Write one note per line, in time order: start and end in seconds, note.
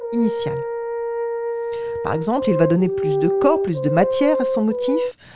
0.00 2.33 A#4
2.34 2.77 C5
2.77 3.70 G4
3.73 4.66 C5
4.67 5.11 B4